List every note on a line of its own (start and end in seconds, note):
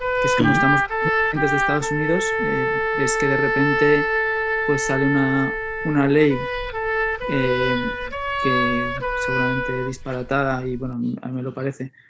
0.00 0.43 B4
0.43 0.88 G4
0.89 1.34 A4
1.35 1.80 G4
1.81 6.29 A4
6.29 6.73 B4
6.73 7.18 A4
7.20 8.10 B4
8.11 9.01 C#5
9.01 9.91 B4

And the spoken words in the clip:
que es como estamos muy de Estados Unidos, eh, ves que de repente pues sale una, una ley que seguramente disparatada y bueno, a mí me lo parece,